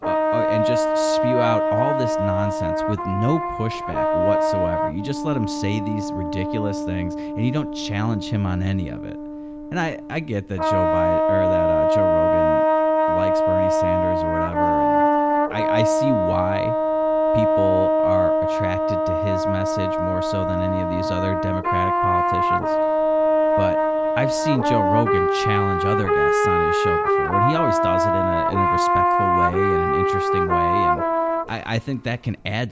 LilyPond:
\new Staff \with { instrumentName = "trombone" } { \time 4/4 \tempo 4 = 61 dis'2. f'4 | dis'4 d'2.~ | d'2~ d'8. dis'4~ dis'16~ | dis'2~ dis'8. d'4 dis'16~ |
dis'1~ | dis'2 f'4 dis'4~ | dis'4 d'8 g'4 gis'4 g'16 f'16 | e'4 f'4 g'4 f'8 e'8 | }